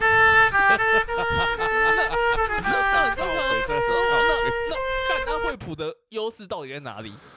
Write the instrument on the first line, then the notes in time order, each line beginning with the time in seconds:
oboe
0.00 A4
0.51 G4
0.77 A4
1.08 A#4
1.57 A4
2.11 A#4
2.36 A4
2.48 G#4
2.63 G4
3.17 C5
3.67 A#4
4.74 C5
5.26 A#4